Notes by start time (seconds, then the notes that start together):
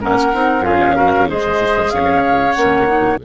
0.00 A#3 C#4 A#4 F#5
0.32 C4 D#4
0.61 C#4 F4 G#4 F5
0.94 F#4 A#4
1.27 G#3 G#4 C5 D#5
1.90 C#4 C#5 F5
2.52 A#3 C#4 F#5
2.87 D#4